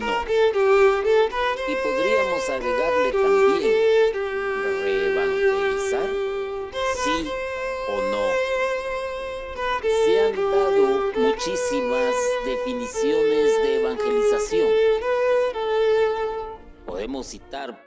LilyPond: \new Staff \with { instrumentName = "violin" } { \time 4/4 \tempo 4 = 116 ais'8 a'8 g'4 a'8 b'8 c''4~ | c''4 b'4 g'4 a'4 | g'1~ | g'4 c''8 b'8 c''2~ |
c''2~ c''8 b'8 a'4 | g'4. a'8 b'2~ | b'4 a'2 gis'4 | a'4 b'4 a'2 | }